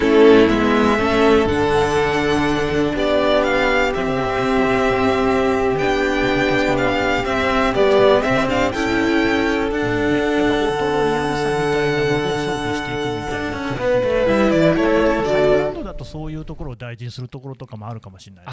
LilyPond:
<<
  \new Staff \with { instrumentName = "violin" } { \time 4/4 \tempo 4 = 122 a'4 e''2 fis''4~ | fis''2 d''4 f''4 | e''2.~ e''8. g''16~ | g''4.~ g''16 f''4 e''4 d''16~ |
d''8. e''8 f''8 g''2 fis''16~ | fis''1~ | fis''1~ | fis''4 e''8 d''8 cis''4 d''4 | }
  \new Staff \with { instrumentName = "violin" } { \time 4/4 e'2 a'2~ | a'2 g'2~ | g'1~ | g'1~ |
g'4.~ g'16 a'2~ a'16~ | a'1~ | a'1 | b'2 a'2 | }
  \new Staff \with { instrumentName = "viola" } { \time 4/4 cis'4 b4 cis'4 d'4~ | d'1 | c'2.~ c'8. d'16~ | d'2~ d'8. c'4 g16~ |
g8. c'8 d'8 e'2 d'16~ | d'1~ | d'1~ | d'4 e'2 fis'4 | }
  \new Staff \with { instrumentName = "cello" } { \time 4/4 a4 gis4 a4 d4~ | d2 b2 | c'2.~ c'8. b16~ | b2~ b8. c'4 b16~ |
b8. c'4 cis'2 d'16~ | d'4.~ d'16 d2~ d16~ | d2. d'8 cis'8 | b8 a8 g8 e8 a4 d4 | }
>>